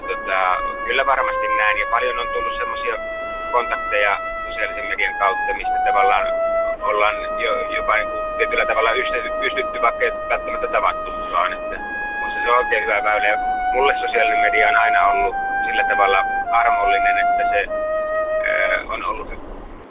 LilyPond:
\new Staff \with { instrumentName = "flute" } { \time 4/4 \tempo 4 = 102 cis''2 c''4 cis''4~ | cis''4 e''2.~ | e''8 gis''4 fis''4 e''4 dis''8~ | dis''1~ |
dis''1 | gis''2 fis''2 | f''2 g''2 | f''2 dis''2 | }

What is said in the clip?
tota, kyllä varmasti näin ja paljon on tullut semmoisia kontakteja sosiaalisen median kautta, mistä tavallaan ollaan jo, jopa niin kuin tietyllä tavalla pystytty, vaikka ei välttämättä tavattukaan. Että musta se on oikein hyvä väylä. Mulle sosiaalinen media on aina ollut sillä tavalla armollinen, että se ää, on ollut